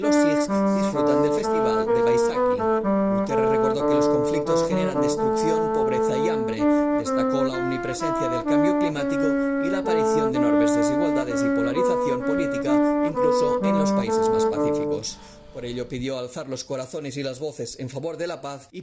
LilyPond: \new Staff \with { instrumentName = "bassoon" } { \time 4/4 \tempo 4 = 128 d'4 g4 d4 a4 | ais4 b8 a8 g4 a4 | d4. e8 fis8 d8 a4~ | a2 d'4 c'4 |
f'4 e'4 d'4 cis'4~ | cis'4 a4 d'2 | cis'4 b4 cis'4 d'4 | b4 g4 a4 d4 | }